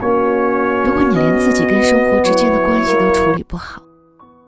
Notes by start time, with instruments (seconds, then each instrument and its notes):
0.00 tuba A#3, trombone C#4, horn F#4, trumpet C#5
1.13 tuba B3, trumpet D#5
1.70 trombone B3
2.24 tuba F#3, horn E4, trumpet C#5
2.83 trombone A#3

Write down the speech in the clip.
如果你连自己跟生活之间的关系都处理不好，